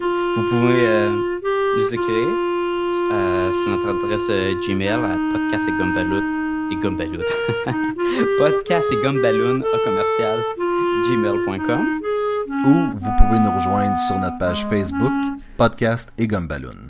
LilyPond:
\new Staff \with { instrumentName = "clarinet" } { \time 4/4 \tempo 4 = 125 f'2. g'4 | f'1~ | f'2 dis'2~ | dis'2. ais'4 |
dis'8 f'8 g'4 gis'4 g'4 | a'2 f'2 | dis'4 gis'4 cis'4 b4~ | b2 gis4 cis'4 | }